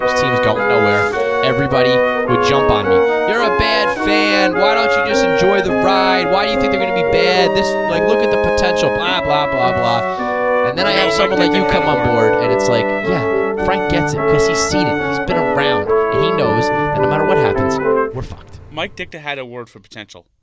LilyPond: <<
  \new Staff \with { instrumentName = "trumpet" } { \time 4/4 \tempo 4 = 106 dis''4 f''4 fis''4 dis''4 | cis''4 fis''4 gis''4 fis''4 | f''4 g''4 gis''8 fis''8 f''4~ | f''4 ais''4 gis''2 |
e''2 d''4 e''4 | fis''2 e''2 | fis''4 e''4 fis''4 e''8 d''8 | cis''4 d''4 b'4 a'8 b'16 c''16 | }
  \new Staff \with { instrumentName = "horn" } { \time 4/4 b'2 cis''4 b'8. ais'16 | gis'4 ais'4 gis'8 b'8 ais'8 c''8 | cis''2 dis''4 cis''4~ | cis''2 c''2 |
cis''2 b'4 a'4~ | a'4 b'2 a'4~ | a'2. gis'4 | a'2 g'2 | }
  \new Staff \with { instrumentName = "trombone" } { \time 4/4 fis'4 gis'4 fis'2 | f'8 dis'8 cis'8 dis'8 f'4 fis'4 | gis'4 ais'4 gis'2 | ais'4 dis'2. |
e'4 fis'2 e'4 | d'2. cis'4 | d'4 cis'4 d'8 cis'8 d'4 | e'4 d'2 e'8 c'8 | }
  \new Staff \with { instrumentName = "tuba" } { \time 4/4 b4 gis4 ais4 b4~ | b4 ais4 cis'4 dis'4 | cis'4 c'8 ais8 c'4 cis'8 c'8 | ais8 gis8 g4 gis2 |
cis'4 fis4 b4 cis'4 | d'8 cis'8 b8 a8 g4 a8 g8 | fis8 d8 a4 d'8 cis'8 b4 | a8 g8 fis8 d8 g8 a8 c'8 a8 | }
>>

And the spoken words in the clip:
This team's going nowhere," everybody would jump on me. You're a bad fan. Why don't you just enjoy the ride? Why do you think they're going to be bad? This like, look at the potential. Blah blah blah blah. And then I know, have Mike someone like you come on board, and it's like, yeah, Frank gets it because he's seen it. He's been around, and he knows that no matter what happens, we're fucked. Mike Ditka had a word for potential.